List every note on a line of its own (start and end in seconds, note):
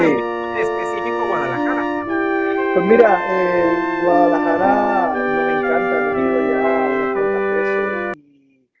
0.00 0.53 A#3
0.00 2.06 F4
0.00 2.57 D5
0.00 2.03 A#5
0.53 1.02 A3
1.02 1.53 A#3
1.53 2.04 D4
2.04 3.06 E4
2.04 3.08 G4
2.04 3.06 G5
2.57 4.10 C5
3.06 3.57 F4
3.06 5.10 F4
3.06 5.10 A5
3.60 4.08 E4
4.08 4.59 D4
4.08 6.63 D5
4.62 5.12 C4
5.10 6.14 B3
5.10 7.90 G4
5.10 5.63 G5
5.63 6.14 F5
6.14 7.14 C4
6.14 7.15 E5
6.63 7.14 C5
7.14 8.14 G3
7.14 8.14 B4
7.14 8.14 D5
7.91 8.14 F4